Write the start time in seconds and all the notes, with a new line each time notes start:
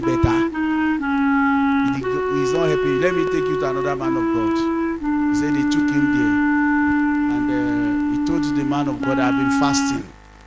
0.00 E4
0.50 D#4
0.99 C#4
2.00 F#4
4.00 E4
5.00 D4
8.99 C#4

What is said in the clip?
better. He's not helping you. Let me take you to another man of God. He said they took him there. And uh, he told the man of God, I've been fasting